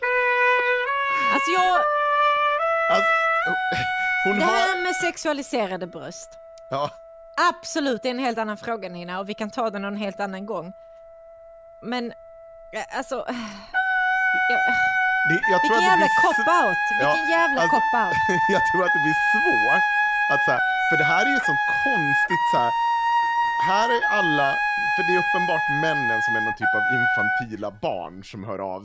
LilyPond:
\new Staff \with { instrumentName = "trumpet" } { \time 4/4 \tempo 4 = 70 b'4 cis''4 d''4 e''4 | fis''2 e''2~ | e''1~ | e''1 |
fis''2 a''4 gis''4~ | gis''8 a''4. gis''2 | fis''4 gis''4 ais''2 | gis''2. fis''4 | }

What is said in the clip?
alltså jag, Alltså, hon det har... här med sexualiserade bröst. Ja, Absolut, det är en helt annan fråga Nina och vi kan ta den någon helt annan gång. Men eh, alltså, ja, Det, jag tror vilken att det jävla cop-out! Vilken Ja, jävla alltså- cop-out! jag tror att det blir svårt. Att så här, för det här är ju sånt konstigt så här. Här är alla, för det är uppenbart männen som är någon typ av infantila barn som hör av